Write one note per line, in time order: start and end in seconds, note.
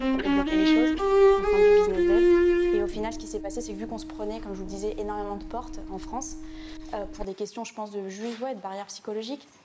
0.00 0.20 C4
0.25 0.46 C#4
0.46 0.94 D#4
0.97 1.43 G4
1.43 1.91 G#4
1.95 2.90 F4
2.90 7.24 D#4